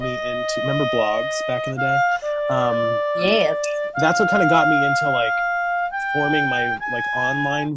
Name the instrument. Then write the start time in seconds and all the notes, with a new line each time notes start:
clarinet
0.00 D#5
1.75 F5
2.21 D5
3.93 F5
5.90 G5
6.79 G#5